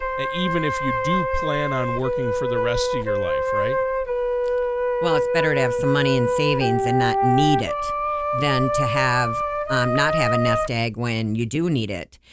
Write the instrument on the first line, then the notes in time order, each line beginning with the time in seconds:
flute
0.00 C5
2.02 B4
3.05 C5
4.05 B4
6.60 G4
7.65 D5
9.65 D#5